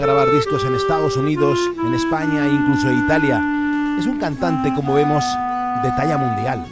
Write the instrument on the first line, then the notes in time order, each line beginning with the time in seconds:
clarinet
0.01 A4
0.44 G4
1.33 F4
1.74 E4
2.17 D4
4.36 C4
4.82 B3